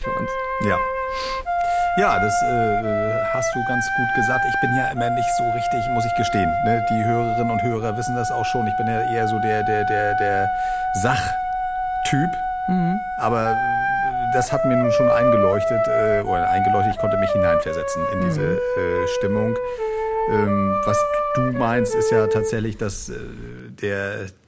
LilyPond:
\new Staff \with { instrumentName = "flute" } { \time 4/4 \tempo 4 = 85 c''2 f''2 | e''4 g''2 f''4~ | f''2. fis''4~ | fis''1~ |
fis''2. g''4 | fis''8 e''8 d''4 e''4 fis''4 | e''8 d''8 cis''4 b'2 | a'4 d''4. cis''16 b'16 a'4 | }